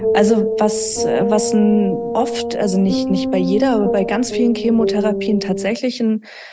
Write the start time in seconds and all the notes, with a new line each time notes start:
0.00 A3
0.95 A#3
2.88 C4
3.82 A#3
4.29 G#3
4.77 G3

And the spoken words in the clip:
Also was, was oft, also nicht, nicht bei jeder, aber bei ganz vielen Chemotherapien tatsächlich ein